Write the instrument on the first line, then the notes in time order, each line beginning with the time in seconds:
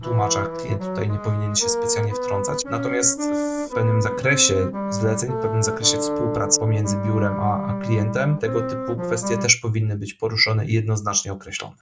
bassoon
0.01 E3
0.78 F#3
1.07 G#3
1.59 A#3
2.08 B3
2.64 C#4
3.16 D4
3.69 B3
4.21 C4
4.72 G3
5.27 A3
5.80 D3
6.82 G3
8.44 C4
8.96 F3
9.20 G3